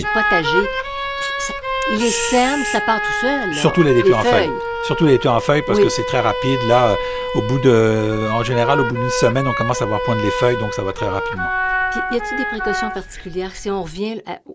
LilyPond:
\new Staff \with { instrumentName = "oboe" } { \time 4/4 \tempo 4 = 148 gis'4 ais'8 c''8 cis''2 | c''4 ais'4 gis'2~ | gis'4 cis''8 c''8 cis''8 b'8 ais'4~ | ais'4 b'2.~ |
b'1 | cis''4 ais'4 b'4 cis''4 | b'2. ais'4 | fis'2 gis'4 fis'4 | }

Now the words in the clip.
du potager. Ça- Il les sème, ça part tout seul. Surtout les laitues en feuilles. feuilles. Surtout les laitues en feuilles parce Oui. que c'est très rapide. Là, euh, au bout de, en général, au bout d'une semaine, on commence à voir poindre les feuilles, donc ça va très rapidement. Puis, y a-t-il des précautions particulières? Si on revient à,